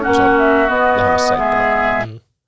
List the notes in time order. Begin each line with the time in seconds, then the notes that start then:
0.00 A#3 C#4 F#4 F#5
0.37 E5
0.68 B3 D#5
1.37 G#3 G#4 E5